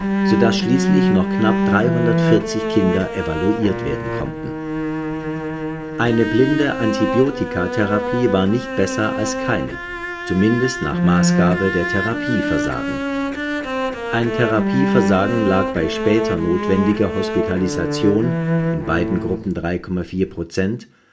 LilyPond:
\new Staff \with { instrumentName = "cello" } { \time 4/4 \tempo 4 = 99 g4 fis4 g4 e4 | a4 ais4 ais,4 dis4~ | dis2 dis'4 c'4 | b2 c'2 |
f'2 f4 f'4 | d'4 cis'4 d'8 c'8 ais8 a8 | g4 c'4 a4 gis4 | a4 d4 e4 a,4 | }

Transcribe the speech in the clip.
sodass schließlich noch knapp 340 Kinder evaluiert werden konnten. Eine blinde Antibiotikatherapie war nicht besser als keine zumindest nach Maßgabe der Therapieversagen. Ein Therapieversagen lag bei später notwendiger Hospitalisation in beiden Gruppen 3,4 Prozent